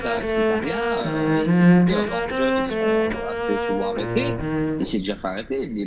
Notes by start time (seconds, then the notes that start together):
0.00 A#3
0.21 A3
0.63 A#3
1.04 D#3
1.45 F3
1.89 G#3
2.07 A#3
2.30 C4
2.69 A3
3.13 A#3
3.98 A#2
4.38 D#3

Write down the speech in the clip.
t'as si t'as rien, euh, et tu sais, en tant que jeune, ils sont assez souvent arrêtés. Il s'est déjà fait arrêter. Il me dit